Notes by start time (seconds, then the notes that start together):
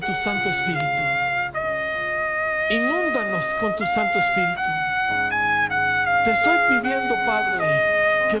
0.01 F#5
0.75 F5
1.54 D#5
3.80 F5
4.56 F#5
5.30 G#5
5.70 F#5
6.06 F5
6.83 F#5
7.59 D#5